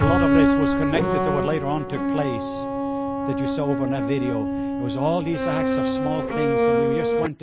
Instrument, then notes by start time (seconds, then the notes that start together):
double bass
0.00 C#4
0.99 F#3
1.94 C#4
5.32 C4
6.29 A#3